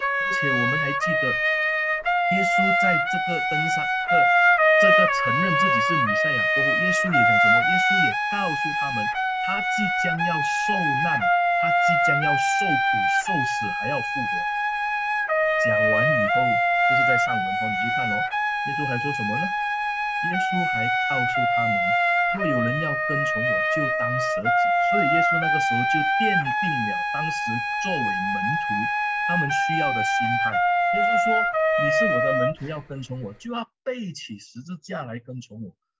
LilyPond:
\new Staff \with { instrumentName = "trumpet" } { \time 4/4 \tempo 4 = 59 cis''4 dis''4 f''4 fis''4 | f''8 dis''8 cis''4 dis''4 f''8 fis''8 | gis''4 fis''4 gis''4 f''4 | g''4 gis''2 dis''4 |
f''4 fis''4 gis''2 | fis''4 f''4 dis''2 | f''4 g''4 gis''2~ | gis''4 g''4 f''4 dis''4 | }